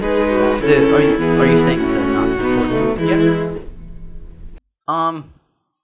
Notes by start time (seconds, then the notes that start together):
0.00 G#3 D#4 G#4 B4
0.30 F#4
0.59 C#3 C#4 E4 A4
0.90 D#3
1.18 E3 B3 G#4
1.75 A2 C#4 F#4
2.36 B2 B3 D#4
2.70 A3
2.96 E3 G#3 E4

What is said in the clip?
that So are you are you saying to not support him? yeah Um,